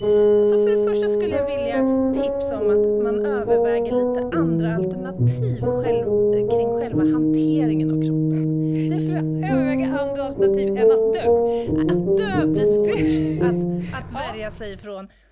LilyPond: \new Staff \with { instrumentName = "tuba" } { \time 4/4 \tempo 4 = 139 gis2. cis'4 | c'4 cis'4 gis2 | ais4 b4 e4 fis4 | b,4 b8 ais8 gis4 ais4 |
dis1~ | dis2 c'4 cis'4 | g4 a4 ais4 dis8 f8 | g8 dis8 gis4 dis4 f4 | }